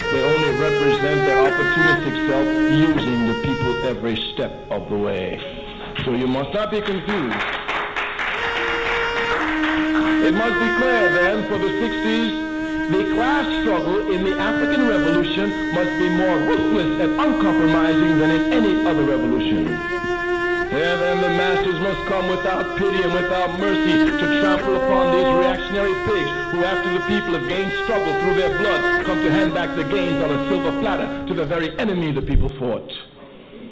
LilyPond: \new Staff \with { instrumentName = "cello" } { \time 4/4 \tempo 4 = 61 ais'8 gis'8 g'8 f'8 dis'4 ais'4 | gis'1~ | gis'8 ais'4 dis'4 f'4 dis'8~ | dis'2~ dis'8 d'4 dis'8~ |
dis'1 | f'4 g'4 f'2 | dis'8 d'8 c'4 f'2 | g'4 f'8 dis'8 cis'2 | }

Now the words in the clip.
They only represent their opportunistic self using the people every step of the way. So you must not be confused. It must be clear then for the 60s the class struggle in the African Revolution must be more ruthless and uncompromising than in any other revolution. Here then the masters must come without pity and without mercy to trample upon these reactionary pigs who after the people have gained struggle through their blood come to hand back the gains on a silver platter to the very enemy the people fought.